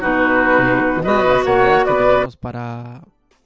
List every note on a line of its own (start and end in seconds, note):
0.00 1.04 B2
0.00 1.03 D#4
0.00 1.02 F#4
0.00 1.02 B4
1.02 1.44 B3
1.02 2.26 F#4
1.02 1.44 B4
1.02 1.43 D#5
1.44 1.85 A#3
1.44 1.86 C#5
1.44 1.84 F#5
1.84 2.26 B3
1.84 2.26 B4
1.84 2.25 D5